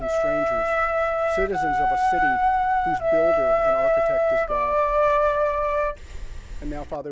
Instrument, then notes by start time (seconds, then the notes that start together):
flute
0.00 E5
1.51 F#5
2.99 E5
4.47 D5